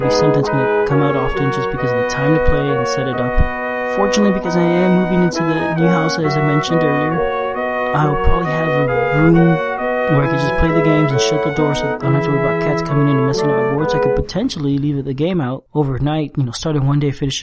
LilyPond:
<<
  \new Staff \with { instrumentName = "trumpet" } { \time 4/4 \tempo 4 = 135 gis'4 b'4 cis''2 | dis''2 cis''4 dis''4~ | dis''2 fis''2 | gis''4 fis''4 e''4 dis''4 |
cis''4 dis''4 cis''4 dis''4 | f''4 fis''4 dis''4 gis''4 | e''4 fis''2 e''4~ | e''4 cis''4 d''4 b'4 | }
  \new Staff \with { instrumentName = "horn" } { \time 4/4 dis'4 gis'4 fis'8 gis'8 ais'4 | b'2 cis''4 b'4~ | b'1~ | b'4 cis''4 ais'4 b'4 |
cis''4 b'4 ais'4 b'4~ | b'4 cis''4 b'2~ | b'4 cis''4 b'8 a'8 gis'4~ | gis'4 a'2 gis'4 | }
  \new Staff \with { instrumentName = "trombone" } { \time 4/4 b4 dis'4 cis'4 fis'4~ | fis'1~ | fis'2 dis'2 | e'8 dis'8 cis'4 fis'2~ |
fis'1 | gis'4 fis'2 e'4~ | e'2 dis'4 e'4~ | e'2 a4 b4 | }
  \new Staff \with { instrumentName = "tuba" } { \time 4/4 gis2 ais4 fis4 | b2 ais4 b4~ | b1 | e'4 ais4 fis4 b4 |
ais4 b4 fis4 b4 | ais8 gis8 ais4 b4 e8 fis8 | gis4 a4 b4 e4~ | e4 a4 fis4 gis4 | }
>>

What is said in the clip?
be something that's going to come out often just because of the time to play and set it up. Fortunately, because I am moving into the new house, as I mentioned earlier, I'll probably have a room where I could just play the games and shut the door so I don't have to worry about cats coming in and messing up my board. So I could potentially leave the game out overnight, you know, starting one day, finish